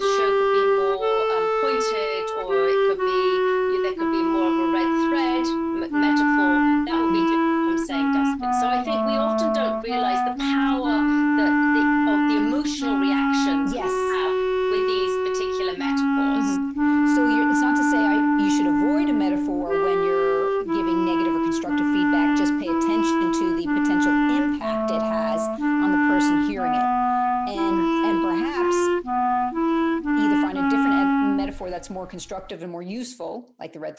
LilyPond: \new Staff \with { instrumentName = "clarinet" } { \time 4/4 \tempo 4 = 61 g'4 a'4. g'8 fis'4 | e'2 d'4 e'4 | cis'8 b8 a4 b8 cis'8 d'4~ | d'4 cis'4 fis'2 |
cis'4 d'2. | g'4 e'4 d'4 e'4 | d'4 a4 d'4 b4 | e'4 f'8 b8 e'8 d'8 cis'4 | }